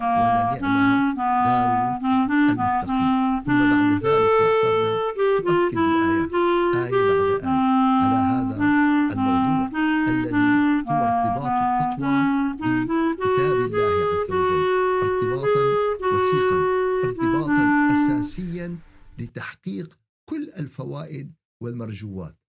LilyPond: \new Staff \with { instrumentName = "clarinet" } { \time 4/4 \tempo 4 = 105 ais4 cis'4 b4. c'8 | d'8 b8 c'4 d'4 a'4~ | a'4 g'8 f'8 e'4 f'4 | g'4 c'2 d'4 |
c'4 dis'4 d'4 ais4 | b4 cis'4 dis'8 e'8 fis'4 | gis'4 fis'2 gis'4 | fis'2 e'8 d'4. | }